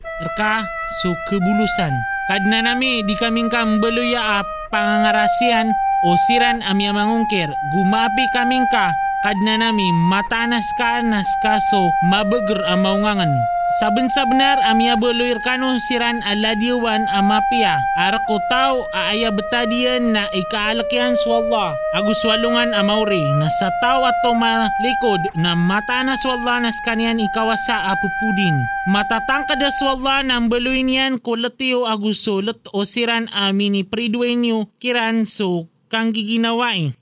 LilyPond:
\new Staff \with { instrumentName = "flute" } { \time 4/4 \tempo 4 = 64 e''4. f''8 g''4 dis''4~ | dis''4 f''4 g''4 gis''4 | g''2 ais''4 gis''4 | g''4 dis''4 f''4 g''4 |
gis''2 g''4. f''8 | dis''2 d''4 dis''4~ | dis''4 f''4 g''4 gis''4~ | gis''4 g''2. | }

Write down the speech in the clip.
erka so kebulusan. Kad na nami di kaming ka mbaluya a pangangarasian o siran amya mangungkir, gumapi kaming ka, kadna nami matanas ka nas kaso mabeger amaungangan. Saben sabnar amya beluir kano siran aladiwan amapia. Arako tao aaya betadian na ikaalakyan swalla. Agus walungan amauri na sa tao ato malikod na matanas swalla nas kanyan ikawasa apupudin. Matatangkad swalla ng beluin yan kulatiyo agusulot o siran amini pridwen kiran so kang giginawai.